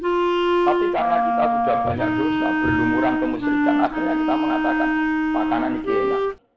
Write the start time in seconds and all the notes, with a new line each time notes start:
0.00 F4
0.96 A#3
1.95 D#4
3.38 D4
3.90 D#4
5.83 G4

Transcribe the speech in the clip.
Tapi karena kita sudah banyak dosa, berlumuran kemusyrikan, akhirnya kita mengatakan, makanan ini enak,